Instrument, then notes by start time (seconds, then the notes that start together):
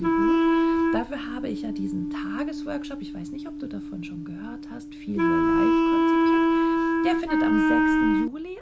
clarinet
0.00 E4
1.02 D4
5.16 E4
7.25 D#4